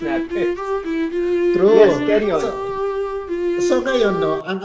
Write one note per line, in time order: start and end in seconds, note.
0.00 0.28 E4
0.30 0.56 F4
0.56 0.83 G4
0.84 1.11 E4
1.11 1.66 F4
1.66 2.21 D4
2.21 3.28 G4
3.28 3.83 F4
3.86 4.41 G4